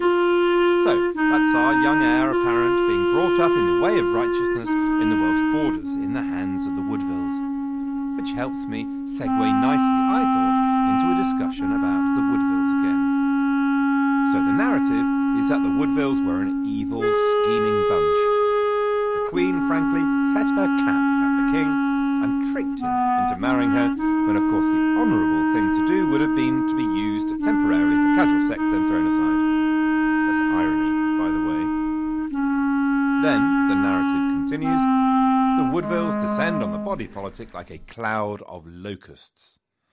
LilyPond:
\new Staff \with { instrumentName = "clarinet" } { \time 4/4 \tempo 4 = 52 f'4 dis'4 f'2 | dis'4 cis'2. | c'2 cis'2~ | cis'2~ cis'8. gis'4~ gis'16~ |
gis'8. cis'2. b16~ | b16 cis'8 dis'2. d'16~ | d'8. dis'2.~ dis'16 | cis'2 c'4 gis4 | }